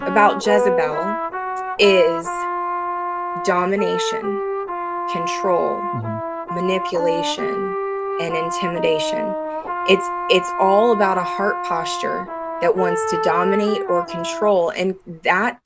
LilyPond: \new Staff \with { instrumentName = "trombone" } { \time 4/4 \tempo 4 = 132 cis'4 b4 e'4 fis'4 | e'4 f'2.~ | f'16 a'4 g'4 f'4.~ f'16~ | f'4~ f'16 e'4 f'4 d'8.~ |
d'16 g'2 f'4 dis'8.~ | dis'4~ dis'16 f'2~ f'8.~ | f'2. e'4 | a'2 g'8 f'8 e'4 | }